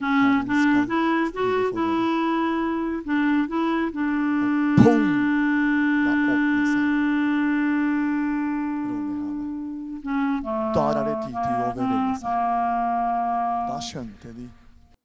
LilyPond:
\new Staff \with { instrumentName = "clarinet" } { \time 4/4 \tempo 4 = 138 cis'4 d'4 e'4 fis'4 | e'2. d'4 | e'4 d'2.~ | d'1~ |
d'1~ | d'2. cis'4 | a2 ais4 c'4 | ais1 | }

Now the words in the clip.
Herren skal stride for dere'. Og Pung! Da åpner seg Rådehavet. Der er det tid til å bevege seg. Da skjønte de